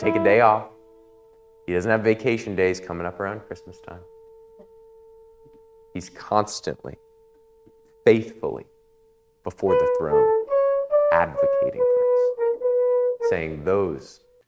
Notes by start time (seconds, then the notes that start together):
0.01 E4
0.42 A4
9.65 B4
10.08 A4
10.47 C#5
10.89 D5
11.34 C#5
11.76 B4
12.37 A#4
12.60 B4
13.20 A#4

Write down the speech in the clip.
take a day off. He doesn't have vacation days coming up around Christmas time. He's constantly, faithfully before the throne, advocating for us, saying, Those